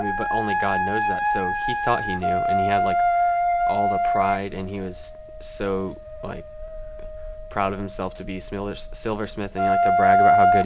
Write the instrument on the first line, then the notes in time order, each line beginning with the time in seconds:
flute
0.00 G#5
2.21 F5
4.38 D#5
9.55 F5